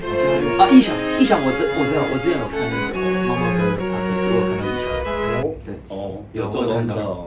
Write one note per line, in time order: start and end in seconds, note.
0.00 0.43 A3
0.00 0.83 F4
0.00 0.41 C5
0.00 0.39 C5
0.39 0.84 A#3
0.39 0.82 A#4
0.39 0.81 C#5
0.82 1.26 C4
0.82 1.24 D#4
0.82 2.49 G#4
0.82 1.23 D#5
1.23 2.91 C#4
1.23 1.67 C#4
1.23 2.49 F5
1.67 2.07 C#3
2.07 2.49 C#4
2.51 2.72 A3
2.51 2.70 A4
2.51 2.93 F#5
2.70 2.93 G#3
2.70 2.91 B4
2.91 3.33 F#3
2.91 3.33 F#4
2.91 3.57 C#5
2.91 3.77 G#5
3.33 3.75 F3
3.33 3.77 G#4
3.57 3.78 B4
3.77 4.61 F#3
3.77 5.03 F#4
3.77 4.61 A#4
3.77 4.61 C#5
4.61 4.82 B3
4.61 5.43 B4
4.61 5.03 D#5
4.85 5.04 A#3
5.04 5.43 G#3
5.04 5.43 G#4
5.04 5.43 E5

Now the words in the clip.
嘉佑啊，逸翔，逸翔，我知我知道，我之前有看那个猫猫哥的 podcast，我有看到逸翔。哦，对，哦，有做功课。